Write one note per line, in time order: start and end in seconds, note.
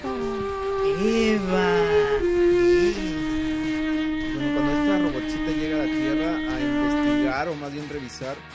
0.03 1.48 G4
1.48 2.20 G#4
2.20 2.93 F4
2.96 4.39 D#4
4.39 5.12 D4
5.14 6.58 D#4
6.58 7.31 D4